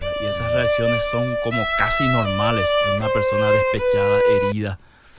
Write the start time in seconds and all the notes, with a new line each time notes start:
0.01 D5
1.50 E5
2.25 D5
3.01 C5
3.77 B4